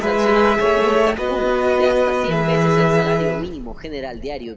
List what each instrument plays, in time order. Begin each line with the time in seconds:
0.00 cello G#3, viola G#4, violin B4 E5
0.59 cello A3, violin C#5
1.16 cello B3, viola F#4, violin B4 D#5
2.27 cello E3, viola G#4, violin E5